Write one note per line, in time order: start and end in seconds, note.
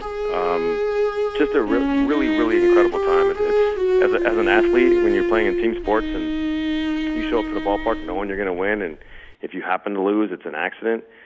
0.00 1.67 G#4
1.67 2.08 C#4
2.09 2.49 D#4
2.49 2.91 F4
2.93 3.34 G4
3.35 3.76 G#4
3.76 4.16 F#4
4.16 5.83 F4
5.83 8.33 D#4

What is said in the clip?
Um, just a re- really, really incredible time. It, it's as a, as an athlete when you're playing in team sports and you show up to the ballpark knowing you're going to win, and if you happen to lose, it's an accident.